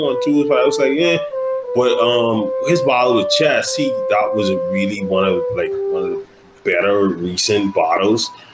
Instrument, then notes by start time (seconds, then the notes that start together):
horn
0.00 B4
0.32 A4
1.00 D5
1.31 C5
1.63 B4
2.30 C5
2.97 D5
3.63 C5
4.96 B4
5.61 G4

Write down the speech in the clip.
on twos, but I was like, yeah. But um, his bottle with chess, he that was really one of like one of the better recent bottles.